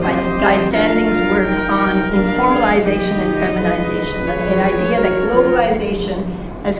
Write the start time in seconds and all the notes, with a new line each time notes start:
0.00 C4 G4 C5 D#5
0.71 D4 F4 A#4 F5
1.41 D#4 G5
2.12 A#3 D4 F5
2.48 G#4
2.81 D#3 D#4 G4 D#5
3.56 G#3 B4
4.23 F3 G#4 C#5
4.96 F#3 F#4 A#4
5.31 F4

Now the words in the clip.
by Guy Standing's work on informalization and feminization, the idea that globalization has